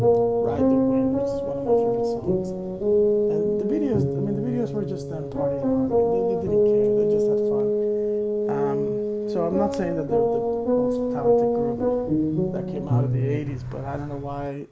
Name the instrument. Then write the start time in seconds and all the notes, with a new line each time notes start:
tuba
0.00 A#3
0.57 C4
1.12 C#4
1.65 A#3
2.26 F#3
2.80 G#3
3.94 C#3
5.34 C#4
5.61 C4
5.90 A#3
6.46 G#3
9.51 C#4
10.09 A#3
10.65 B3
11.21 A#3
11.80 B3
12.07 D#3
12.35 F#3
12.89 B2